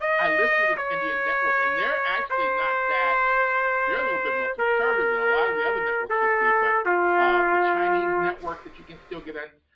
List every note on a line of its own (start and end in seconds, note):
0.00 0.76 D#5
0.77 2.29 C#5
2.30 4.57 C5
4.58 6.09 A#4
6.09 6.85 A4
6.85 8.37 F4